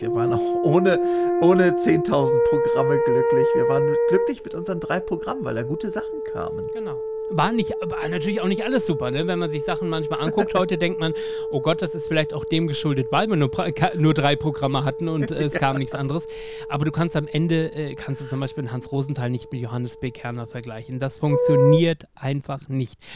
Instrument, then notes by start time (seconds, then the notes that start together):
horn
0.00 F4
2.18 A#4
4.36 A4
21.28 B4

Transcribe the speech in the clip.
Wir waren auch ohne, ohne 10.000 Programme glücklich. Wir waren glücklich mit unseren drei Programmen, weil da gute Sachen kamen. Genau. War, nicht, war natürlich auch nicht alles super, ne? Wenn man sich Sachen manchmal anguckt, heute denkt man, oh Gott, das ist vielleicht auch dem geschuldet, weil wir nur, nur drei Programme hatten und äh, es ja. kam nichts anderes. Aber du kannst am Ende, äh, kannst du zum Beispiel Hans Rosenthal nicht mit Johannes B. Kerner vergleichen. Das funktioniert einfach nicht.